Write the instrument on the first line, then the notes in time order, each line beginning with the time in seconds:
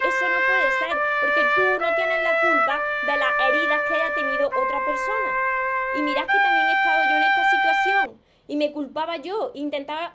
trumpet
0.00 C5
0.90 D5
1.80 E5
2.69 D5
4.51 C5
6.27 G5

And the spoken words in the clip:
Eso no puede ser, porque tú no tienes la culpa de las heridas que haya tenido otra persona. Y mirad que también he estado yo en esta situación y me culpaba yo, intentaba,